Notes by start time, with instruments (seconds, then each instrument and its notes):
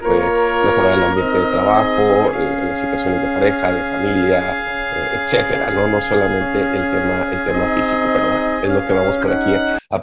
0.00 bassoon A#3, horn F4, oboe A#4 C#5
1.15 bassoon C4, horn D#4, oboe D#5
1.74 oboe G#4
2.29 bassoon C#4, horn C#4, oboe F5
4.64 bassoon C#3
6.37 bassoon C#4
7.47 bassoon C4, horn D#4, oboe D#5
8.63 bassoon C#4, horn C#4, oboe F5
9.25 horn D#4, oboe F#5